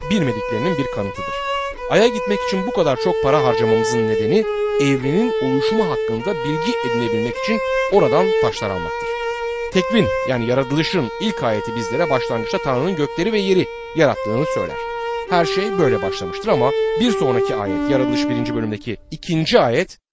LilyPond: \new Staff \with { instrumentName = "violin" } { \time 4/4 \tempo 4 = 102 b'2 cis''4 b'4~ | b'4 a'2~ a'8 gis'8~ | gis'8 a'2 ais'4.~ | ais'8 c''4 a'4 ais'4.~ |
ais'8 c''4 ais'2~ ais'8~ | ais'1 | c''4 ais'4 g'2 | a'4 g'4 d'2 | }